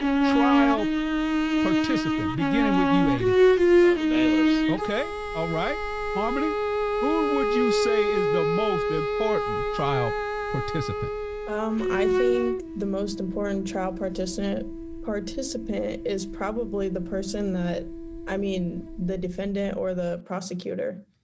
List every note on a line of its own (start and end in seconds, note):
0.00 0.77 C#4
0.77 2.37 D#4
2.38 3.18 C#4
3.19 3.57 F#4
3.57 3.96 F4
3.96 4.76 D#4
4.77 11.77 G#4
11.79 12.58 F#4
12.58 19.18 E4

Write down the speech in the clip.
trial participant, beginning with you, Aidan? Uh, the bailiffs. Okay. All right. Harmony, who would you say is the most important trial participant? Um, I think the most important trial participant participant is probably the person that I mean, the defendant or the prosecutor.